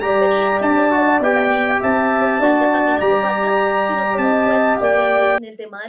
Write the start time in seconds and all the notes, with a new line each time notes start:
0.00 G3 G4 D5 A#5
0.60 D4 A5
0.90 F#4
1.19 B3 G4 G5
1.80 C4 E5 A5
2.39 D4 F#4 D5
3.00 G3 G4 A#5
4.17 C4 D#5 A5
4.80 A#3 D5 G5